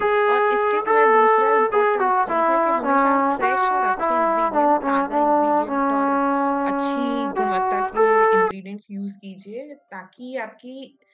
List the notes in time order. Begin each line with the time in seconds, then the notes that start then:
0.00 G#4
0.85 A4
1.72 G#4
1.99 F#4
2.28 E4
2.82 C#4
3.41 F#4
3.99 E4
4.52 D4
4.81 C#4
5.10 D4
5.66 C#4
7.35 F#4
7.95 A4